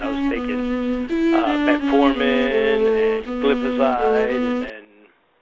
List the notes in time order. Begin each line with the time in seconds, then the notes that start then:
0.00 C#4
0.34 B3
1.09 E4
1.45 D4
1.79 C#4
2.14 B3
2.50 A3
3.26 B3
3.98 A3
4.28 B3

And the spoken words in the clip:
I was taking uh, metformin and glipizide, and then